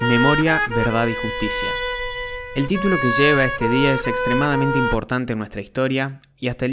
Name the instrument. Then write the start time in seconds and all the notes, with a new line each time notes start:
oboe
0.00 A#4
0.45 G#4
0.70 A#4
0.88 B4
2.73 C#5
3.60 A#4
4.03 B4
4.50 A#4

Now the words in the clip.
Memoria, Verdad y Justicia. El título que lleva este día es extremadamente importante en nuestra historia y hasta el